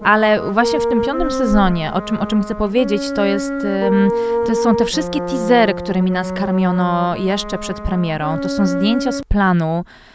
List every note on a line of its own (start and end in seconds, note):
0.00 0.55 G#3
0.56 1.10 A#3
1.10 1.64 C4
1.64 2.73 G#3
2.74 3.79 C#4
3.79 4.88 A#3
4.92 5.97 F3
5.97 7.06 F#3
7.12 8.18 G#3
8.18 9.23 C#4